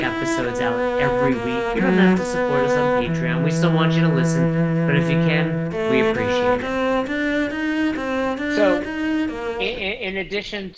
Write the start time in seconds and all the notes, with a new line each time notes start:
0.00 E4
0.45 B3
1.32 A#3
1.79 F#3
2.17 B3
3.06 E3
5.71 A3
6.15 B3
6.62 C4
7.07 D4
7.50 D#4
7.96 C4
8.37 D4
8.84 D#4
9.28 A#3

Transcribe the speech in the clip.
episodes out every week. You don't have to support us on Patreon. We still want you to listen, but if you can, we appreciate it. So, in, addition